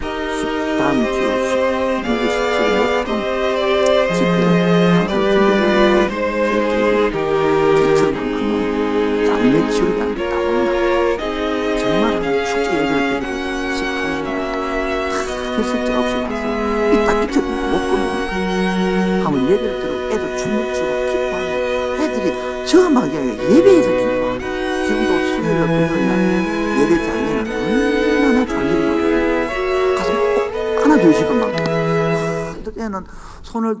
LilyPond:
<<
  \new Staff \with { instrumentName = "violin" } { \time 4/4 \tempo 4 = 59 dis''2 f''4 dis''8 d''8 | dis''4 d''4 c''4 ais'4 | gis'2 cis''4 dis''4 | f''4 fis''4 e''4 dis''4 |
e''4 fis''2 dis''4~ | dis''2. b'4 | fis''4 gis''2 fis''4 | e''2 dis''4 e''4 | }
  \new Staff \with { instrumentName = "violin" } { \time 4/4 ais'4 c''4 d''4 c''4~ | c''4 b'4 c''8 gis'8 g'4 | dis'2 ais'4 gis'4~ | gis'4 fis'2. |
gis'4 fis'4 ais'4 b'4~ | b'2. fis'4 | b'2. a'4 | gis'4 cis''4 b'2 | }
  \new Staff \with { instrumentName = "viola" } { \time 4/4 g'2 gis'4 g'4 | gis'4 g'8 f'8 dis'2 | c'2 f'4 dis'4 | cis'2. b4~ |
b4 cis'4 fis'2~ | fis'2. dis'4 | fis'4 e'2 dis'4 | e'4 fis'8 gis'8 a'4 gis'4 | }
  \new Staff \with { instrumentName = "cello" } { \time 4/4 dis'4 c'4 b4 c'4 | f4 g4 gis4 dis4 | gis2 ais4 c'4 | cis'4 ais2 b4 |
gis4 ais4 fis4 b4~ | b2. b,4 | dis'4 e8 fis8 gis8 a8 b4 | cis'8 b8 ais4 b4 e4 | }
>>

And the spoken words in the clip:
10, 다음 주 16일, 17일 목금 집회를 강사를 준비해 놨는데 제 객은 이틀만큼은 장례 치르지 않으면 다 온나. 정말 하면 축제 예배를 드려보자. 18년 만에. 다 결석자 없이 와서 이딱 이틀이니까 목금이니까. 하면 예배를 드리고 애들 춤을 추고 기뻐하며 애들이 저음하게 예배에서 기뻐하는 거야. 지금도 수요일 날 금요일 날 예배 자는 애는 얼마나 잘일지 모르거든요. 가서 꼭 안아주고 싶을 만큼. 어떤 애는 손을